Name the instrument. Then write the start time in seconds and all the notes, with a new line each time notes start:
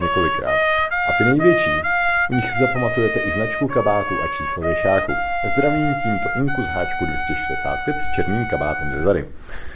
trumpet
0.00 C#5
0.45 D#5
0.90 F5
1.38 D#5
1.83 F5
2.31 F#5
2.54 F5
2.75 D#5
3.68 C#5
4.61 D#5
5.08 F5
6.46 F#5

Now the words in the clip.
několikrát. A ty největší, u nich si zapamatujete i značku kabátu a číslo věšáku. Zdravím tímto Inku z háčku 265 s černým kabátem ze zady.